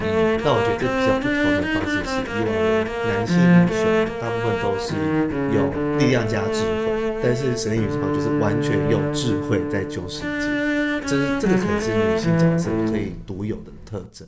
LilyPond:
\new Staff \with { instrumentName = "cello" } { \time 4/4 \tempo 4 = 147 a4 ais4 c'4 d'4 | dis'8 d'8 c'8 ais8 a4 ais4 | f4 a4 ais2 | dis4 cis4 d4 a4~ |
a2. d4~ | d1~ | d4 d'2 cis'4 | fis8 gis8 a4 e4 a,4 | }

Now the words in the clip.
嗯，那我觉得这比较不同的方式是，以往的男性英雄大部分都是用力量加智慧。但是神力女超就是完全用智慧在救世界，这是这个可能是女性角色可以独有的特征。